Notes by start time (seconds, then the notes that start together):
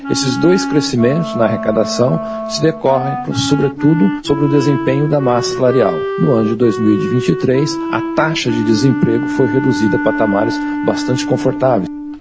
0.00 C#4
0.95 A3
2.84 B3
3.26 C#4
3.74 D4
4.24 E4
5.15 F#4
5.64 G4
6.57 F#4
7.49 E4
8.42 D4